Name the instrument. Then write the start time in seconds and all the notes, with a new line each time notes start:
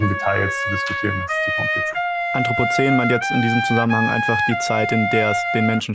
trumpet
0.00 C#5
1.28 D#5
1.94 F5
3.21 G5
3.88 G#5
4.50 F5